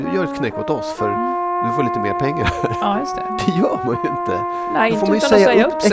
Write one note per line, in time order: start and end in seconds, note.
0.00 0.49 C#4
0.50 0.97 D#4
0.97 2.94 F4
2.94 3.92 F#4
3.92 4.90 F4
4.90 5.89 D#4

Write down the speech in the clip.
gör ett knäck åt oss för Mm. du får lite mer pengar. ja, just det. Det gör man ju inte. Nej, Då inte man ju utan att säga upp sig.